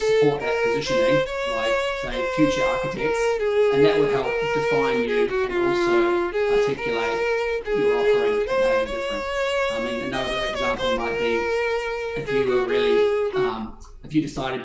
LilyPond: \new Staff \with { instrumentName = "violin" } { \time 4/4 \tempo 4 = 142 a'4 ais'4 c''4 cis''4~ | cis''4 c''2 ais'4 | gis'2 ais'2 | gis'8 fis'8 f'2 gis'4 |
ais'2 gis'2 | c''4 cis''2. | dis''4 cis''8 c''8 ais'2~ | ais'4 gis'8 fis'8 gis'4. fis'8 | }